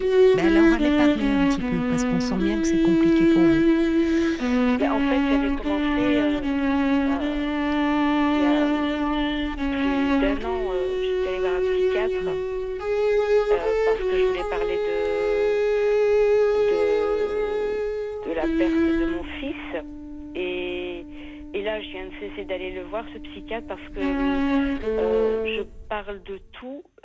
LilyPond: \new Staff \with { instrumentName = "viola" } { \time 4/4 \tempo 4 = 75 fis'8 e'8 d'8 cis'8 b4 e'4~ | e'4. b8 cis'4 d'4 | cis'4 d'2. | cis'4 fis'2. |
gis'4 a'8 fis'8 gis'2~ | gis'2. e'4 | d'1~ | d'2 cis'4 a4 | }